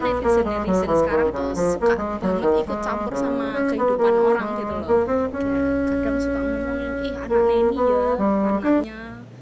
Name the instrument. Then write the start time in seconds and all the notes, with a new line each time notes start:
bassoon
0.00 B3
0.23 A#3
0.44 G#3
0.66 F#3
0.86 E3
1.09 D#3
1.32 C#3
1.55 F3
1.80 A#3
1.96 G#3
2.22 F#3
2.41 D#3
2.67 G#3
3.09 C#3
3.52 C#4
3.77 B3
3.97 A#3
4.38 G#3
4.87 A#3
5.06 C4
5.32 C#4
7.28 A#3
7.75 B3
8.17 G3
8.62 D4